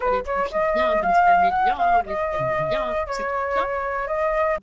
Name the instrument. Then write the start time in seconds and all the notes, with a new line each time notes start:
flute
0.00 B4
0.25 C#5
0.51 D#5
1.02 F5
1.49 F#5
1.78 F5
2.06 D#5
3.06 C#5
4.07 D#5